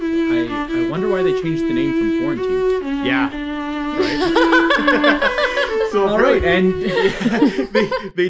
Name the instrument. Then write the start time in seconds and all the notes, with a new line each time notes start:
viola
0.00 E4
0.48 D4
0.68 E4
0.95 F#4
1.43 E4
2.36 F#4
2.81 C#4
3.31 D4
4.24 E4
4.76 D4
5.20 B4
5.67 A4
5.91 G4
6.13 F#4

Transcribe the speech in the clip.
So I I wonder why they changed the name from Quarantine. yeah. Right? so All right, and they they